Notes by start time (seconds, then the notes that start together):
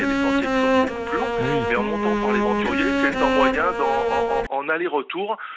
0.00 C#4
0.43 C4
0.87 A#3
1.75 G#3
2.68 C#4
3.13 C4
3.54 A#3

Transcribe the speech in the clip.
y a des sentiers qui sont beaucoup plus longs, mais en montant par les venturiers, c'est le temps moyen en, en, aller-retour